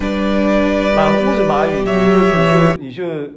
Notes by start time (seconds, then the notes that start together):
0.00 G3 D4 B4 D5
0.94 G4
1.84 F#3 C#5 E5
2.32 E3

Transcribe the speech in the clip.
满屋子蚂蚁，你就你就你就